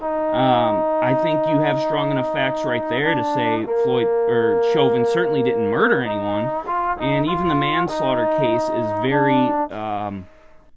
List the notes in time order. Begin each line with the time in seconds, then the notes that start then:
0.00 D#4
3.02 D4
3.63 A#3
6.04 D#4
6.66 F4
6.97 D#4
7.26 F4
7.88 D#4
9.09 D4